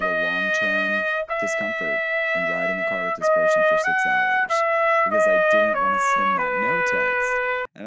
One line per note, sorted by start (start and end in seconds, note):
0.00 1.26 D#5
1.29 3.20 E5
3.20 3.83 D#5
3.83 4.47 F#5
4.49 5.10 E5
5.10 5.74 D#5
5.74 6.38 C#5
6.38 7.65 B4